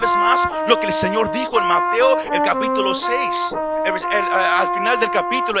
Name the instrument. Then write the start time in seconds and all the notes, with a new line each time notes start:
trombone
0.00 F4
0.51 D#4
1.54 F4
1.99 D#4
2.28 D4
2.51 C4
3.01 F4
3.53 D#4
4.02 F4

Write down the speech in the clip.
vez más lo que el Señor dijo en Mateo, el capítulo 6. al final del capítulo,